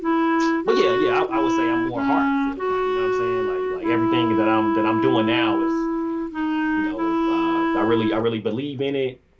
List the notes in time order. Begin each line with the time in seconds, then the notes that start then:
0.00 E4
0.63 F#4
1.28 E4
1.92 C#4
2.56 F#4
3.80 E4
6.31 D#4
6.94 E4